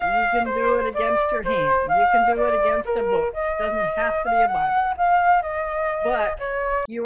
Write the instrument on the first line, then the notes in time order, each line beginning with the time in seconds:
flute
0.00 F5
0.45 C5
0.93 D5
1.44 C5
1.88 F5
2.36 D5
2.85 A#4
3.33 D#5
4.25 F5
4.47 F#5
4.97 F5
5.42 D#5
6.38 C#5